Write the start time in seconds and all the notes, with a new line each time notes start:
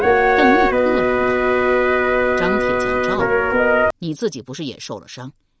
0.00 A#3 F#4 C#5 F#5
0.71 B3 B4 D#5
3.17 A#3 A#4 C#5
3.51 B3 D#5